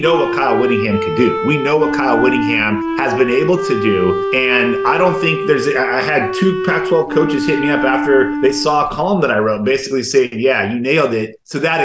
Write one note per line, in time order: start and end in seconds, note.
0.00 0.44 F4
0.44 0.87 G4
0.87 1.76 A4
1.76 2.64 D4
2.66 3.06 E4
3.06 3.50 F#4
3.53 6.16 G4
6.16 7.05 F#4
7.06 8.82 D4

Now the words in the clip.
know what Kyle Whittingham could do. We know what Kyle Whittingham has been able to do. And I don't think there's, I had two Pac 12 coaches hit me up after they saw a column that I wrote, basically saying, yeah, you nailed it to that